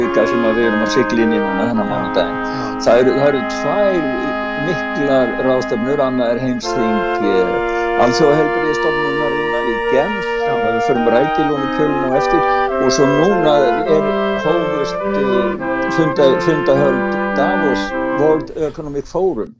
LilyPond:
<<
  \new Staff \with { instrumentName = "flute" } { \time 4/4 \tempo 4 = 104 cis''4 c''4 ais'4 gis'4~ | gis'4 dis''2.~ | dis''2.~ dis''8 f''8~ | f''2. ais''4~ |
ais''2 f''4 g''4 | gis''4 g''4 e''4 f''4 | e''4 d''2 c''4~ | c''4 b'2 c''4 | }
  \new Staff \with { instrumentName = "oboe" } { \time 4/4 gis'2 g'4 dis'4~ | dis'4 gis'2.~ | gis'2.~ gis'8 c''8~ | c''8 d''2.~ d''8~ |
d''2. dis''4~ | dis''4 d''4 c''4. b'8 | c''2 b'4 g'4 | a'4 g'2. | }
  \new Staff \with { instrumentName = "clarinet" } { \time 4/4 f'4 dis'4. cis'8 c'4~ | c'1~ | c'2.~ c'8 f'8~ | f'1~ |
f'4 ais'2. | dis'8 f'8 g'2 f'4 | g'4 a'4 g'8 f'8 e'4 | f'2 d'4 e'4 | }
  \new Staff \with { instrumentName = "bassoon" } { \time 4/4 cis4 gis4 dis4 gis,4~ | gis,4 gis2.~ | gis2.~ gis8 a8~ | a8 ais2.~ ais8~ |
ais2. dis'4 | c'4 b4 c'8 b8 a4 | g4 f4 g4 c4 | f4 g2 c4 | }
>>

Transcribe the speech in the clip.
vika sem við erum að sigla inn í núna þennan Já. mánudaginn. Já, það eru, eru tvær miklar ráðstefnur, annað er heimsþing eh, alþjóðaheilbriðistofnunarinnar í Genf Já. við förum rækilón í kjölun og eftir. Og svo núna er hófust uh, funda, fundahöld Davos World Economic Forum.